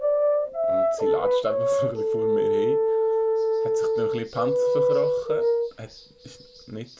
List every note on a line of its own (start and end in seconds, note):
0.00 0.48 D5
0.53 0.98 E5
0.98 1.19 A4
1.19 1.43 B4
1.45 1.93 C#5
1.94 4.32 A4
4.34 5.25 B4
5.25 5.73 A#4